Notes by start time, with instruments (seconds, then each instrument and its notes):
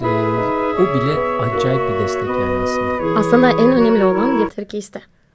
0.00 tuba E4, clarinet G#4, saxophone B4, flute E5
0.37 tuba D#4
0.74 tuba C#4, saxophone C#5
1.13 tuba B3
1.48 tuba A#3, clarinet F#4
2.25 tuba B3, saxophone B4, flute D#5
2.99 tuba E3, clarinet G#4, flute C#5
3.74 tuba F#3, clarinet F#4, saxophone A#4
4.11 clarinet E4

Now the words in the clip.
e, o bile acayip bir destek yani aslında. Aslında en önemli olan yeter ki iste.